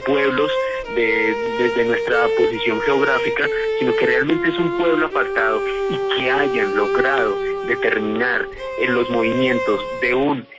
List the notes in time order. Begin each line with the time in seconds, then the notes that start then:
0.00 C5
0.83 A#4
2.10 A4
2.52 A#4
3.41 A4
4.27 F4
5.10 G4
8.57 C5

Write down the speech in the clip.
pueblos de, desde nuestra posición geográfica, sino que realmente es un pueblo apartado y que hayan logrado determinar en los movimientos de un